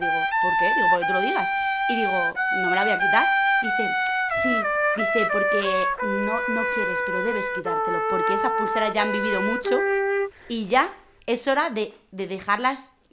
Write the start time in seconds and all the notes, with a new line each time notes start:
0.00 G5
0.31 A5
1.00 G5
2.35 F#5
2.99 G5
3.64 F#5
4.29 E5
4.62 D5
4.98 E5
5.29 D5
5.63 C#5
5.98 B4
7.64 A4
8.97 B4
9.64 G4